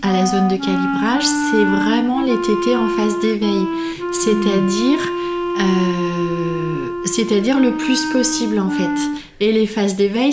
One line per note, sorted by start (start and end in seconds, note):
0.00 0.56 B3
0.56 1.10 C#4
1.10 2.09 D4
2.13 2.27 E4
2.27 3.38 F4
3.38 3.95 E4
3.97 7.51 F4
7.51 8.62 D#4
8.62 9.19 D4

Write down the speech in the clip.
à la zone de calibrage, c'est vraiment les tétés en phase d'éveil. C'est-à-dire euh, c'est-à-dire le plus possible en fait. Et les phases d'éveil,